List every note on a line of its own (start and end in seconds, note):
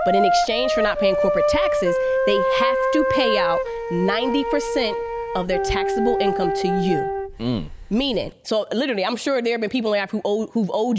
0.00 0.45 F5
0.47 0.93 D#5
0.94 1.84 D5
1.84 3.64 C5
3.64 5.45 A#4
5.50 7.32 G4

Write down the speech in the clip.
But in exchange for not paying corporate taxes, they have to pay out 90% of their taxable income to you. Mm. Meaning, so literally, I'm sure there have been people in life who owe, who've owed